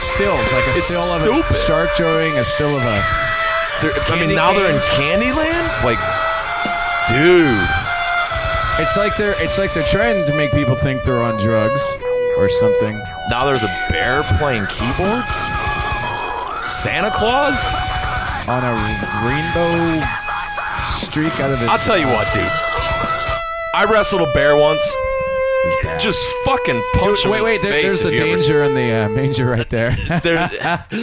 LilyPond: \new Staff \with { instrumentName = "violin" } { \time 4/4 \tempo 4 = 65 c''4 d''2 e''4 | d''2 e''4 f''4 | g''8 f''8 e''4 d''2 | cis''4 b'4 fis''2 |
gis''2 fis''2 | gis''2. e''4~ | e''2 d''4 c''4 | b'2 a'2 | }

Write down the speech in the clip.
stills, like a It's still of stupid. a shark drawing, a still of a. They're, I mean, Candy now they're in. Candyland. Like, dude, It's like they're it's like they're trying to make people think they're on drugs or something. now there's a bear playing keyboards. Santa Claus. on a rainbow streak out of his. I'll tell you what, dude. I wrestled a bear once. Is bad. Just fucking punch Dude, him wait, in wait. the There, face there's if the you ever- danger in the uh, manger right there. There-